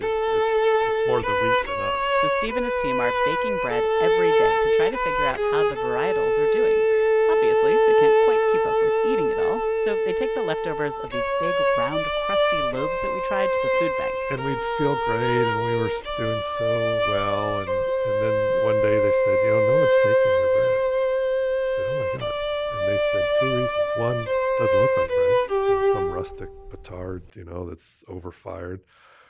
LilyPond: \new Staff \with { instrumentName = "violin" } { \time 4/4 \tempo 4 = 73 a'4. b'8 cis''4 b'4~ | b'8 a'4. b'8 gis'8 a'4~ | a'1~ | a'4. cis''4 d''4 c''8~ |
c''4. ais'2 d''8~ | d''4. c''2~ c''8~ | c''2. d''4~ | d''4. c''4 b'8 g'4 | }